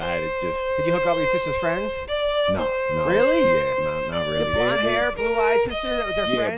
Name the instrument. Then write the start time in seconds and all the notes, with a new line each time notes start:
violin
0.00 C5
2.07 D5
2.57 C5
4.12 D5
5.16 A#4
5.70 D#5